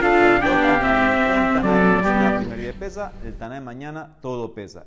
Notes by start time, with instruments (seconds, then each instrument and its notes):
0.00 cello D4, viola F4, oboe A4, trumpet F5
0.40 cello B3, viola D4, oboe G4, trumpet G5
0.62 trumpet F5
0.79 viola C4, cello C4, trumpet E5
1.62 cello F#3, oboe A4, trumpet D5
2.02 cello G3, viola B3, oboe G4